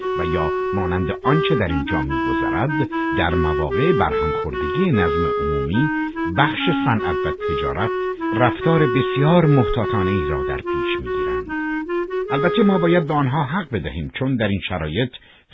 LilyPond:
\new Staff \with { instrumentName = "clarinet" } { \time 4/4 \tempo 4 = 147 fis'2. g'4 | cis'8 dis'8 e'4. dis'8 e'4 | fis'4 g'4 a'4 fis'4 | gis'2 dis'4 e'8 dis'8 |
cis'4 fis'4 gis'4 fis'4 | e'4 fis'2 gis'4 | fis'2 f'4 fis'4 | dis'4 f'8 fis'8 gis'2 | }